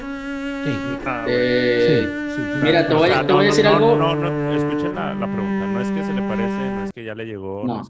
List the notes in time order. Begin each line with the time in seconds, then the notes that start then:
0.00 C#4
1.03 D4
2.99 D3
4.94 G3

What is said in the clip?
Sí, Ah, eh, sí, sí. sí, Mira, te voy- O sea, te voy a decir no, algo. No, no, escuchen la, la pregunta. No es que se le parece, no es que ya le llegó, no, No, es